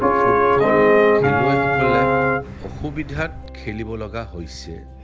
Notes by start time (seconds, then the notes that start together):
0.00 C#4 F4 G#4 C#5
0.59 G#3 C4 D#5
1.20 C#3 C#4 F5
1.80 C4